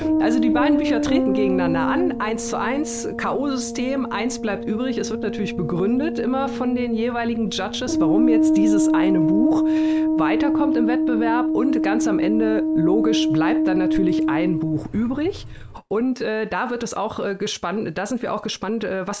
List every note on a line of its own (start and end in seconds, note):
0.00 0.53 D#4
0.53 1.06 D4
1.06 2.08 C4
2.08 7.87 A#3
7.88 14.72 D#4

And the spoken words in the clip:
Also die beiden Bücher treten gegeneinander an, eins zu eins KO-System. Eins bleibt übrig. Es wird natürlich begründet immer von den jeweiligen Judges, warum jetzt dieses eine Buch weiterkommt im Wettbewerb und ganz am Ende logisch bleibt dann natürlich ein Buch übrig. Und äh, da wird es auch äh, gespannt, da sind wir auch gespannt, äh, was